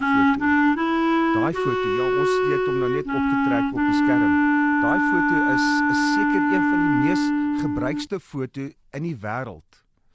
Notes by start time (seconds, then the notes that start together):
0.00 C#4
0.38 D4
0.75 E4
1.52 F#4
3.04 C#4
3.73 D4